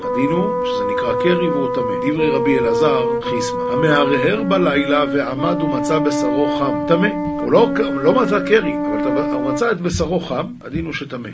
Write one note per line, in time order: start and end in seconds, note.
0.00 2.14 B3
2.16 3.21 A#3
3.21 4.29 B3
4.31 5.35 C#4
5.35 7.49 D4
7.49 8.56 C#4
8.60 9.62 D4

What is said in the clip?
הדין הוא שזה נקרא קרי והוא טמא. דברי רבי אלעזר, חיסמה. המהרהר בלילה ועמד ומצא בשרו חם. טמא. הוא לא, לא מצא קרי, אבל הוא מצא את בשרו חם, הדין הוא שטמא.